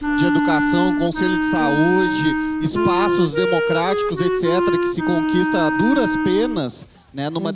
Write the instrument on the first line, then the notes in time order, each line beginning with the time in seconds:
clarinet
0.01 D4
1.12 D#4
2.72 F4
3.32 A#4
3.84 G#4
4.14 F#4
4.41 F4
4.95 D#4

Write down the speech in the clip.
de educação, um conselho de saúde, uhum. espaços uhum. democráticos, etc., que se conquista a duras penas né, numa uhum.